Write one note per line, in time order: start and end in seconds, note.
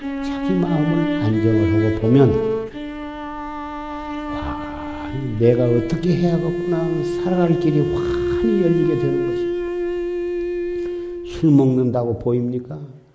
0.00 0.65 C#4
0.65 1.33 D4
1.33 2.00 E4
2.00 2.68 A3
2.73 5.41 D4
5.41 6.05 E4
6.05 11.44 F4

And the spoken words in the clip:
자기 마음을 안정을 하고 보면 환히 내가 어떻게 해야겠구나 살아갈 길이 환히 열리게 되는 것입니다. 술 먹는다고 보입니까?